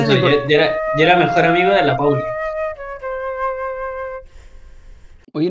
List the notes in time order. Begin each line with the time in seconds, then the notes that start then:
0.00 C#5
0.53 D#5
1.01 F5
2.01 D#5
2.75 C#5
3.01 C5